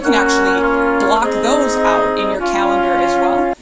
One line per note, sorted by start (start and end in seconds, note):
0.00 1.20 A#3
0.00 1.18 C#4
0.00 0.61 F#4
0.00 1.18 C#5
0.61 1.19 F4
1.20 2.37 C4
1.20 2.38 D#4
1.20 2.38 G#4
1.20 2.37 D#5
2.38 3.53 C#4
2.38 3.53 F4
2.38 3.53 F5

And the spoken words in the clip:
can actually block those out in your calendar as well